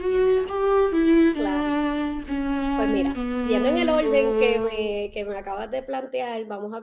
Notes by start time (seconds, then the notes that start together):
0.00 F#4
0.48 G4
0.92 E4
1.34 D4
2.27 C#4
3.15 B3
4.02 A3